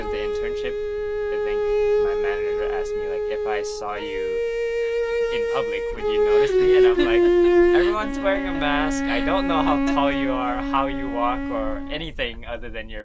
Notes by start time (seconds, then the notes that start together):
0.00 G#4
3.96 A#4
5.99 G#4
6.48 F#4
6.95 F4
8.00 C#4